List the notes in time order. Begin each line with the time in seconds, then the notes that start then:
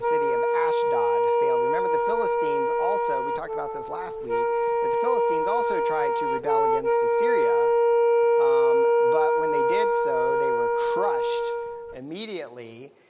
0.00 A#4
3.41 A4
4.27 A#4
6.42 A4
6.81 A#4